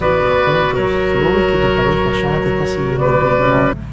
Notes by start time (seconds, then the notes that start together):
0.00 B3 F#4 B4 D5
0.74 F#3 A#4 C#5
2.97 B3 B4 D5
3.38 C#4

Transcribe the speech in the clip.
uno de los puntos. Si vos ves que tu pareja ya no te está siguiendo el ritmo,